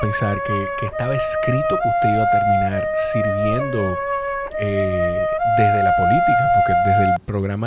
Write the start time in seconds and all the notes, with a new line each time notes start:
0.00 C#5
0.91 D#5
1.80 F5
2.69 D#5
3.59 C#5
4.50 D#5
5.38 F5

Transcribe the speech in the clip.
pensar que, estaba escrito que usted iba a terminar sirviendo eh, desde la política, porque desde el programa